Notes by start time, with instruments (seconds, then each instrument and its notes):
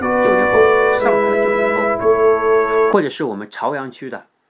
0.00 tuba B3, trombone F#4, horn B4, trumpet D5
0.52 tuba A3
0.99 tuba G#3, trombone E4, trumpet E5
1.99 tuba A3, horn A4, trumpet C#5